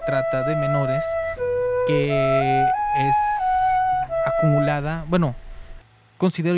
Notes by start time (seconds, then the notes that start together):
0.00 E5
1.36 B4
2.07 E5
2.40 F#5
2.73 G#5
3.37 F#5
4.08 E5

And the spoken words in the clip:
trata de menores que es acumulada bueno considero